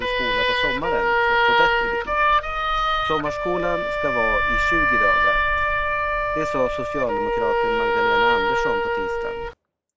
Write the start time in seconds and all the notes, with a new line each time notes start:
0.00 B4
0.82 A#4
2.06 D5
2.42 D#5
3.24 D5
7.07 A#4